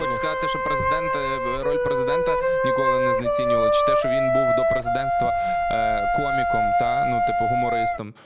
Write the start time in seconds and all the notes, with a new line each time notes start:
0.00 C5
1.61 B4
2.41 C5
3.23 D5
4.01 E5
4.84 F5